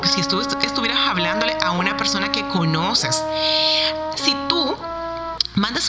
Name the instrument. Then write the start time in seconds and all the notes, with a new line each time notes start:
trombone
0.00 C#4
1.16 D#4
1.80 C#4
3.01 D#4
4.18 C#4
4.81 E4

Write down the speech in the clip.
que si estuvieras hablándole a una persona que conoces. Si tú mandas